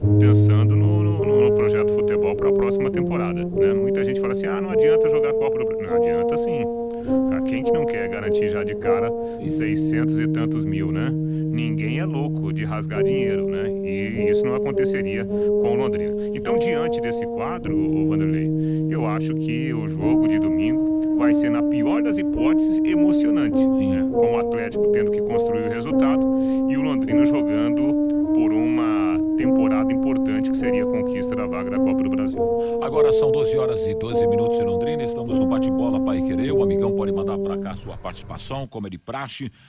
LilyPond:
\new Staff \with { instrumentName = "tuba" } { \time 4/4 \tempo 4 = 51 gis,4 gis4 g8 f8 g4 | a4 ais4 c'8 ais8 gis8 ais8 | dis2. g4 | gis8 g8 gis4 ais4 dis4~ |
dis4 dis'4 d'4 dis'8 d'8 | c'8 ais8 gis8 ais8 c'4 d'4 | dis'4 c'4 b4 c'8 ais8 | a4 ais4 c'4 g4 | }